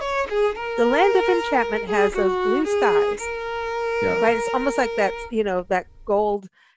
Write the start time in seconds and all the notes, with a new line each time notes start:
0.00 C#5
0.29 G#4
0.55 A#4
1.86 G#4
2.14 F#4
2.64 G#4
3.18 A#4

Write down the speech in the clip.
the land of enchantment has those blue skies. Yeah. Right. It's almost like that, you know, that gold